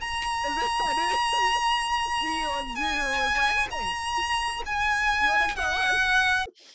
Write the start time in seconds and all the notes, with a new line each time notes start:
0.00 A#5
2.75 G#5
3.70 A#5
4.65 G#5
5.56 F#5